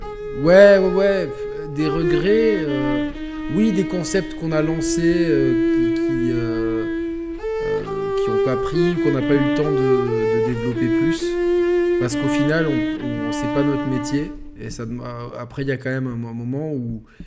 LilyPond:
\new Staff \with { instrumentName = "viola" } { \time 4/4 \tempo 4 = 134 gis'1 | g'8 f'8 dis'4 d'4 dis'4~ | dis'2 e'2~ | e'1~ |
e'8 a'4 g'2 f'8 | e'8 d'4 g'4 a'4 ais'8 | e'4 f'2 d'4 | dis'4 d'2. | }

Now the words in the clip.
Ouais, ouais, ouais, des regrets. euh, Oui, des concepts qu'on a lancés qui qui qui ont pas pris ou qu'on n'a pas eu le temps de, de développer plus. Parce qu'au final, on, on c'est pas notre métier. Et ça, après, il y a quand même un, mo- moment où